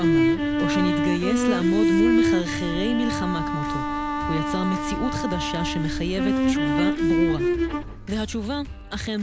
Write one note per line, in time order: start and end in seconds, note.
0.00 0.37 E4
0.37 1.19 D4
1.22 1.61 B3
1.61 2.43 E4
2.44 6.14 D4
6.16 6.55 C4
6.55 6.96 D4
6.97 7.38 E4
7.38 7.58 F4
7.58 7.68 E4
7.71 7.81 D4